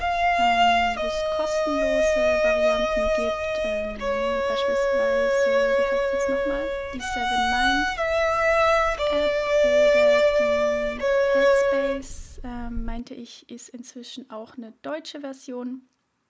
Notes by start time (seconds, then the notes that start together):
0.00 F5
0.96 D#5
4.00 C#5
6.99 F#5
7.97 E5
8.98 D5
11.00 C#5